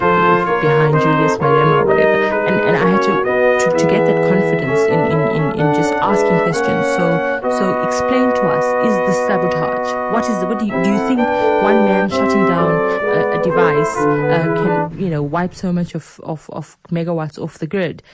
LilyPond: <<
  \new Staff \with { instrumentName = "trumpet" } { \time 4/4 \tempo 4 = 129 c''4 cis''4 c''4 cis''4 | dis''4 b'4 cis''4 dis''4 | e''1 | fis''4 e''4 fis''2 |
dis''1~ | dis''2. e''8 fis''8 | g''2 e''4 d''4~ | d''4 c''4 b'2 | }
  \new Staff \with { instrumentName = "horn" } { \time 4/4 a'4 ais'4. a'8 ais'4~ | ais'4 gis'4 fis'2 | gis'2 a'2~ | a'4 b'4 cis''2 |
b'1~ | b'2. g'8 a'8 | b'2 g'4 a'4 | b'4. a'4. gis'4 | }
  \new Staff \with { instrumentName = "trombone" } { \time 4/4 f'2 dis'4 f'4 | dis'2 cis'4 b4~ | b2 cis'8 d'8 e'8 cis'8 | d'2 cis'2 |
fis'1~ | fis'2. e'4 | d'2 c'2 | b4 c'8 e'8 f'8 b8 e'8 d'8 | }
  \new Staff \with { instrumentName = "tuba" } { \time 4/4 f4 ais4 c'4 ais8 gis8 | g4 gis4 ais4 b4 | e2 a8 b8 cis'8 a8 | d'8 cis'8 gis4 ais2 |
b1~ | b2. c'4 | b8 a8 g4 c'4 fis4 | gis4 a4 d4 e4 | }
>>